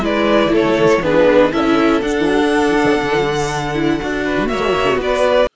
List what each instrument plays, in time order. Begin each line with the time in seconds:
0.00 cello G#3, viola E4, violin B4 D5
0.48 cello A3, violin A4
0.55 violin C#5
1.01 cello B3, viola D4, violin G#4 B4
1.51 cello C#4, viola E4, violin A4 E5
2.01 cello D4, viola D4, violin F#5
3.01 cello D3
3.74 viola E4
4.01 cello D4, viola F#4
4.24 violin B4
4.47 cello A#3, violin C#5 E5
4.95 cello B3, violin B4
5.02 violin D5